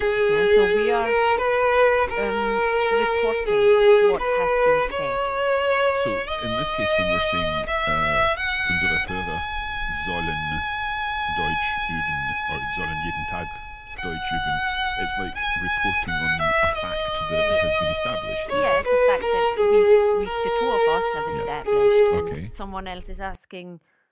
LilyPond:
\new Staff \with { instrumentName = "violin" } { \time 4/4 \tempo 4 = 86 gis'4. ais'8 b'4 ais'4~ | ais'4 gis'4 b'4 cis''4~ | cis''4 dis''2 e''4 | fis''4 gis''2.~ |
gis''1 | fis''2 gis''4 fis''8 e''8 | dis''2~ dis''8 cis''8 b'8 ais'8 | gis'4 ais'2 gis'4 | }